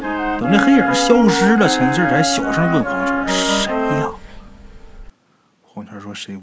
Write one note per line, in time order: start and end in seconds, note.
0.00 0.42 G#3
0.00 0.42 D#4
0.00 0.42 C5
0.00 0.17 G#5
0.17 0.38 F#5
0.41 1.57 C#4
0.41 0.84 C#4
0.41 1.13 G#4
0.41 1.24 F5
0.85 1.16 B3
1.13 1.58 A#3
1.13 1.55 A#4
1.25 1.98 F#5
1.55 1.99 C4
1.55 2.21 D#4
1.55 2.38 G#4
1.98 2.42 C#4
1.98 2.40 F5
2.21 2.60 C#4
2.40 2.84 G#3
2.40 2.82 F#4
2.40 2.81 D#5
2.60 2.81 C4
2.81 3.26 C#3
2.81 3.65 C#4
2.81 3.25 F4
2.81 3.23 C#5
3.23 3.46 F#3
3.23 3.67 A#4
3.23 4.07 D#5
3.46 3.67 G3
3.65 4.10 A3
3.65 4.07 C4
3.65 4.09 C5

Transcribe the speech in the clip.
等这黑影消失了，陈四才小声问黄泉：“谁呀？”黄泉说：“谁？